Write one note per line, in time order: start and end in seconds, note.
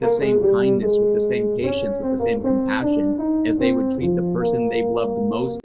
0.02 0.20 A#3
0.20 0.40 G#3
0.41 0.81 G3
0.81 1.61 G#3
1.63 2.03 C#4
2.03 2.19 C4
2.19 2.39 A#3
2.43 2.81 C4
2.81 3.18 D4
3.18 3.58 D#4
3.60 4.00 C4
4.01 4.40 F3
4.40 5.60 A#3